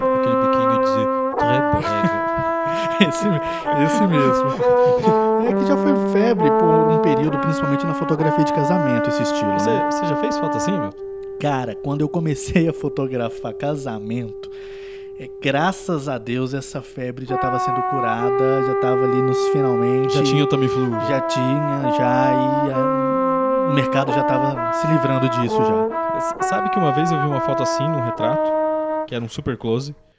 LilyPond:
\new Staff \with { instrumentName = "trombone" } { \time 4/4 \tempo 4 = 66 c'4. d'8 e'2 | d'8 c'8 b8 a8 g4 a4 | cis'4 d'2. | g'1~ |
g'2. fis'4 | g'2. e'4 | d'4 c'4. d'8 e'4 | a8 e'8 fis'4 e'4 dis'4 | }